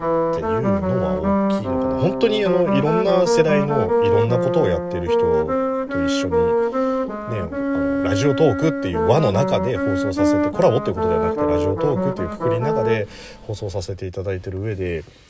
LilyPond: \new Staff \with { instrumentName = "bassoon" } { \time 4/4 \tempo 4 = 148 e4 a8 g8 fis4 g4 | c2 f8 g8 a8 f8 | ais8 g8 a8 ais4 f4.~ | f8 ais4 c'4 cis'4 ais8~ |
ais8 c'4 gis4 cis'4.~ | cis'2 a8 gis8 fis4 | cis'4 d'4 gis4 a4 | d4 e8 fis8 gis8 e8 a4 | }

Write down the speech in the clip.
ていうのは大きいのかな本当にあのいろんな世代のいろんなことをやってる人と一緒にねあのラジオトークっていう輪の中で放送させてコラボっていうことではなくてラジオトークっていうくくりの中で放送させていただいてる上で